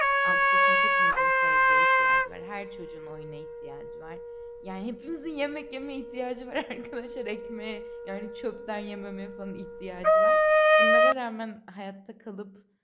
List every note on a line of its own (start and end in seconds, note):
0.00 1.11 C#5
1.16 2.26 C5
2.26 10.04 A#4
10.04 11.12 D#5